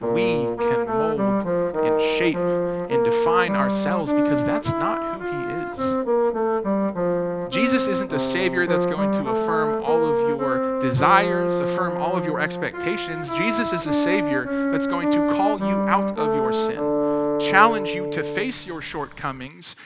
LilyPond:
\new Staff \with { instrumentName = "bassoon" } { \time 4/4 \tempo 4 = 104 ais,4 ais8 a8 g8 f8 dis4 | f4 ais4 g4 d'4 | e'4 f'4 c'8 ais8 a8 g8 | f4 c'4 c4 f8 g8 |
a4 ais4 c'4 f4~ | f2 f'4 e'4 | d'4 cis'4 d'4 g4 | a4 d2. | }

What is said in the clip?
we can mold and shape and define ourselves because that's not who he is. Jesus isn't a savior that's going to affirm all of your desires, affirm all of your expectations. Jesus is a savior that's going to call you out of your sin, challenge you to face your shortcomings,